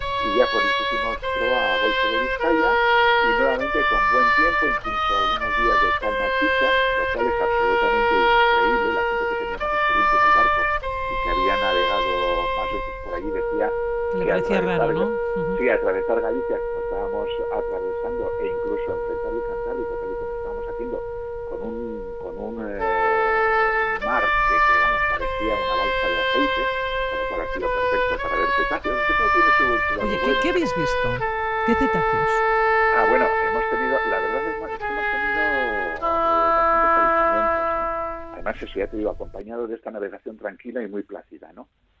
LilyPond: \new Staff \with { instrumentName = "oboe" } { \time 4/4 \tempo 4 = 50 cis''4 c''4 ais'4 d''4 | dis''8 d''8 c''4 ais'2 | d''4 c''2 ais'4~ | ais'1~ |
ais'2. a'4 | d''4 c''2 b'8 cis''8 | d''4 c''8 b'8 a'2~ | a'4 gis'4 e'2 | }